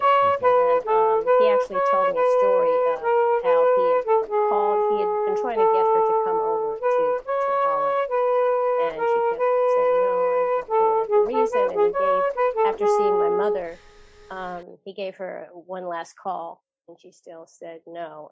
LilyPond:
\new Staff \with { instrumentName = "saxophone" } { \time 4/4 \tempo 4 = 141 cis''4 b'4 a'4 b'4 | cis''4 b'2 ais'4 | b'4. a'8 gis'2~ | gis'4 a'2. |
b'4 cis''2 b'4~ | b'4 ais'4 b'2~ | b'4 a'4 gis'8 a'8 b'8 gis'8 | cis''4 b'8 a'8 gis'2 | }